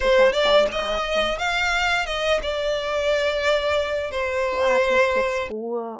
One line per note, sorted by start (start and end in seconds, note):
0.00 0.32 C5
0.32 0.66 D5
0.71 1.38 D#5
1.38 2.06 F5
2.06 2.40 D#5
2.42 4.11 D5
4.11 5.49 C5